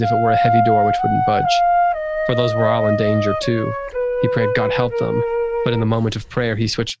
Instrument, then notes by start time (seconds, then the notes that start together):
flute
0.00 F5
0.96 F#5
1.44 F5
1.93 D#5
3.41 C#5
3.92 B4
4.90 A#4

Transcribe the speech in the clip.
if it were a heavy door which wouldn't budge. For those were all in danger too. He prayed God help them, but in the moment of prayer he switched